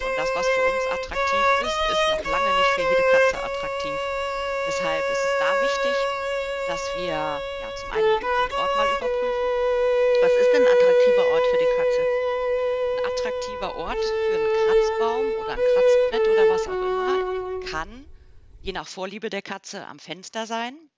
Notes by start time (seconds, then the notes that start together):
0.00 C5
1.13 C#5
1.63 D#5
2.24 C#5
2.78 C5
3.34 C#5
7.93 A4
8.21 B4
8.50 C#5
9.01 B4
13.90 A4
15.56 B4
16.11 A4
16.67 F#4